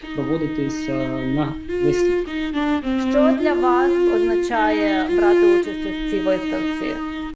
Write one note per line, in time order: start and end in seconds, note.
0.03 1.68 D#4
1.68 2.25 F4
2.26 2.53 D#4
2.53 2.81 D4
2.82 3.39 C4
3.39 4.52 F4
4.52 5.08 D#4
5.08 5.63 F4
5.63 7.33 D#4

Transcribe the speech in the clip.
проводитися на весні. Що для вас означає брати участь у цій виставці?